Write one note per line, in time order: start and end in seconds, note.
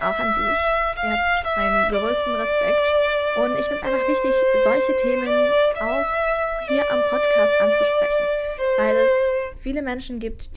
0.00 0.95 E5
0.96 1.43 F5
1.44 1.91 E5
1.92 3.83 D5
3.84 5.26 C5
5.26 5.73 D5
5.75 6.68 E5
6.68 8.57 D5
8.57 9.53 C5